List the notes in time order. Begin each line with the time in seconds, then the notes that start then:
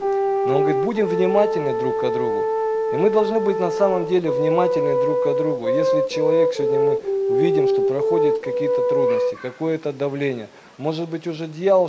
0.00 G4
0.94 A4
4.24 B4
5.62 C5
6.11 B4
6.55 A4
7.03 G4
7.94 A4
8.42 B4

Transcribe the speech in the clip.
но он говорит, будем внимательны друг к другу. И мы должны быть на самом деле внимательны друг к другу. Если человек, сегодня мы увидим, что проходит какие-то трудности, какое-то давление, может быть уже дьявол